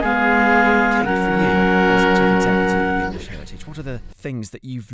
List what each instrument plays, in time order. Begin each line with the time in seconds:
0.00 cello G#3, viola B3, oboe G#4, clarinet F5
1.04 cello F#3, viola C#4, oboe A#4, clarinet F#5